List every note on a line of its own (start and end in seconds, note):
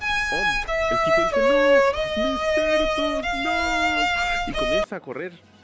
0.00 0.65 G#5
0.67 1.32 E5
1.32 1.93 C#5
1.93 3.22 D#5
3.22 4.51 F5
4.53 4.84 D#5